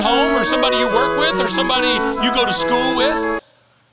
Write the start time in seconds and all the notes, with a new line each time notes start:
0.00 A#3 C#4 C#5 F#5
0.25 E5
0.42 B3 D#4 D#5
0.65 F#4 B4
0.88 E3 G#4 C#5
1.28 F#3 F#4 A#4
1.50 E4 G#4
1.70 B3 D#4 F#4 B4
1.93 A3 C#4
2.15 G#3 B3 E4
2.37 F#4
2.55 E3 E4 G#4
2.96 A3 A4 C#5
3.21 G#4